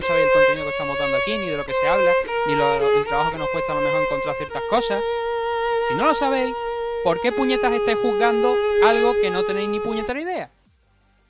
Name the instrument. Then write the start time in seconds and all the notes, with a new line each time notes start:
violin
0.01 C5
0.55 C#5
1.68 C5
2.27 A#4
2.80 G#4
3.05 A#4
3.36 C5
4.48 A#4
7.28 G#4